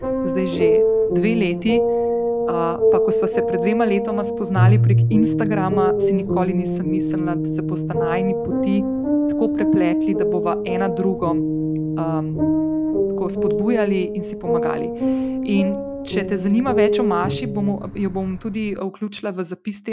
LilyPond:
\new Staff \with { instrumentName = "tuba" } { \time 4/4 \tempo 4 = 108 c'4 a4 f4 ais4~ | ais4 a4 ais2~ | ais16 ais,4 dis4 gis8 g8 f8.~ | f16 dis2 ais4 c'8.~ |
c'16 d'4 dis'4 gis4 ais8.~ | ais16 dis2 dis'4 g8. | gis2 ais4 c'4 | cis'4 fis4 gis4 cis4 | }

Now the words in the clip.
zdaj že dve leti. Uh, pa, ko smo se pred dvema letoma spoznali prek Instagrama, si nikoli nisem mislila, da se bosta najni poti tako prepletli, da bova ena drugo um, tako spodbujali in si pomagali. In če te zanima več o Maši, bomo, jo bom tudi vključila v zapis te